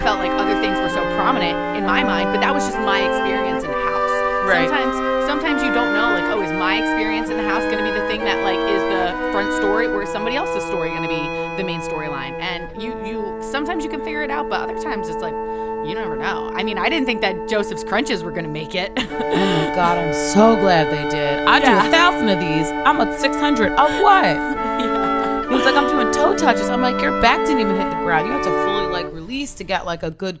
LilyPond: <<
  \new Staff \with { instrumentName = "oboe" } { \time 4/4 \tempo 4 = 66 c''2 b'4 c''4 | d''4 dis''4 f''4 g''4 | gis''4 g''4 fis''4 gis''4~ | gis''2 a''2~ |
a''1~ | a''4 fis''2.~ | fis''4. e''8 fis''4 e''4 | d''4 e''2 d''4 | }
  \new Staff \with { instrumentName = "flute" } { \time 4/4 g'4 gis'4 g'2 | d''4 c''4 ais'2 | b'4 cis''4 b'2~ | b'2 cis''2~ |
cis''1~ | cis''4 a'2.~ | a'2.~ a'8 g'8 | fis'4 b'4 a'2 | }
  \new Staff \with { instrumentName = "cello" } { \time 4/4 dis'4 d'2 c'4 | g'2 f'4 dis'4~ | dis'4 e'4 dis'4 e'4~ | e'1~ |
e'1~ | e'4 d'2.~ | d'2. cis'4 | d'2 cis'4 fis'4 | }
  \new Staff \with { instrumentName = "bassoon" } { \time 4/4 c'4 f4 g4 a4 | b4 c'4 d'4 dis'4 | gis4 ais4 b4 e4~ | e2 a2~ |
a1~ | a4 d2.~ | d4 d'2 a4 | b8 a8 g4 a4 d4 | }
>>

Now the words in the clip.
felt like other things were so prominent in my mind, but that was just my experience in the house. Right. Sometimes sometimes you don't know, like, oh, is my experience in the house going to be the thing that like is the front story or is somebody else's story going to be the main storyline? And you you sometimes you can figure it out, but other times it's like you never know. I mean, I didn't think that Joseph's crunches were going to make it. Oh my god, I'm so glad they did. I do a thousand of these. I'm at six hundred of what? yeah. He was like, I'm doing toe touches. I'm like, your back didn't even hit the ground. You had to fully like release to get like a good